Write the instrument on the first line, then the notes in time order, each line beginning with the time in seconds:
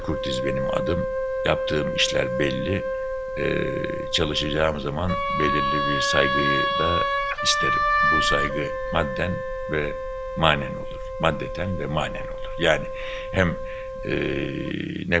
oboe
0.00 C5
5.07 C#5
7.37 D5
8.49 C5